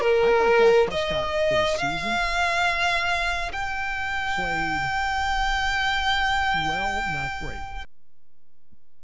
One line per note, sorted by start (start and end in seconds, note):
0.00 0.87 A#4
0.91 1.77 D#5
1.77 3.51 F5
3.52 7.85 G5